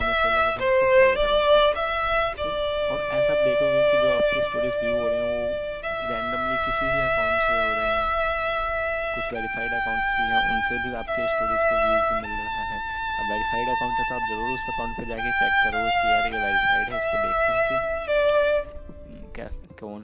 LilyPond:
\new Staff \with { instrumentName = "violin" } { \time 4/4 \tempo 4 = 103 e''4 c''4 d''4 e''4 | d''1~ | d''2 e''2~ | e''1 |
g''2. e''4~ | e''4 a''2.~ | a''2 g''4 f''4 | g''4 e''2 d''4 | }